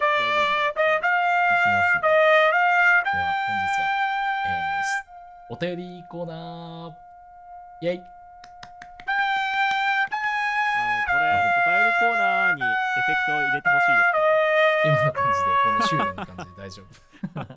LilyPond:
\new Staff \with { instrumentName = "trumpet" } { \time 4/4 \tempo 4 = 119 d''4. dis''8 f''2 | dis''4 f''4 g''2~ | g''2 f''2~ | f''1~ |
f''2 g''2 | gis''2 f''2~ | f''4 fis''2 f''4 | dis''2 cis''2 | }